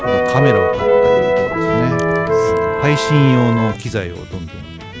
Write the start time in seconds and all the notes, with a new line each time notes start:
0.00 B3 F#4 B4 D#5
0.38 A3
0.75 G#3 B3 E5
1.14 F#3
1.51 E3 E4 A4
1.87 G#4 D5
2.26 A3 A4 C5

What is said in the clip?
カメラを買ったりですね。あの配信用の機材をどんどん買